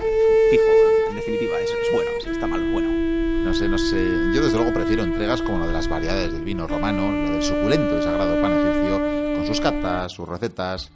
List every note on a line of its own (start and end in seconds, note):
0.00 1.11 A4
1.11 2.22 A#4
2.25 6.68 E4
6.68 10.01 D4